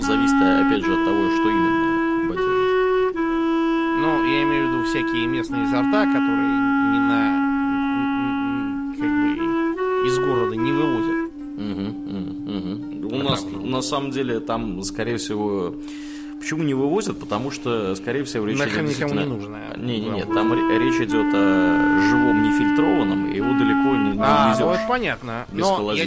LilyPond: \new Staff \with { instrumentName = "clarinet" } { \time 4/4 \tempo 4 = 77 cis'4 e'2 fis'4 | e'2. cis'4~ | cis'2.~ cis'8 d'8 | e'8 fis'4 e'4 d'4.~ |
d'1~ | d'1~ | d'2 e'4 d'4~ | d'2 cis'4 a4 | }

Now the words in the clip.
зависит, опять же, от того, что именно бодяжит. Ну, я имею в виду всякие местные сорта, которые не на... как бы из города не вывозят. Угу, угу, угу. У нас, на самом деле, там, скорее всего, Почему не вывозят? Потому что, скорее всего, речь Нахрен идет действительно... не нужно. Не, не, не, там речь идет о живом нефильтрованном, и его далеко не, не а, увезешь. ну это понятно. Но я